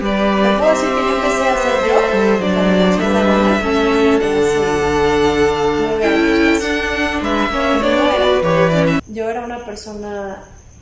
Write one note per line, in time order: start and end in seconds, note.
0.00 0.58 G3
0.00 1.80 G4
0.00 0.62 B4
0.00 0.61 D5
0.58 1.48 C4
0.58 3.02 C5
0.58 2.41 E5
1.53 1.83 B3
1.81 2.12 A3
1.81 2.41 A4
2.12 2.38 G3
2.38 2.98 F#3
2.38 3.61 D4
2.38 2.99 D5
2.99 3.59 G3
2.99 3.62 B4
2.99 4.19 E5
3.59 4.19 A3
3.59 4.21 C#4
3.59 7.21 A4
4.19 6.03 D3
4.19 6.01 D4
4.19 5.99 F#5
6.01 6.61 C#4
6.01 6.60 E4
6.01 6.59 G5
6.59 7.50 D4
6.59 7.21 D4
6.59 7.19 F#5
7.21 7.49 G#3
7.21 7.51 B4
7.21 7.82 E5
7.49 7.79 A#3
7.49 7.81 C#4
7.49 8.11 C#5
7.82 8.42 B3
7.82 8.12 D4
7.82 8.42 D5
8.11 8.43 F#4
8.11 9.00 B4
8.42 9.00 E3
8.42 8.72 G4
8.42 8.69 C#5
8.69 9.00 C#4
8.69 8.84 D5
8.86 9.00 E5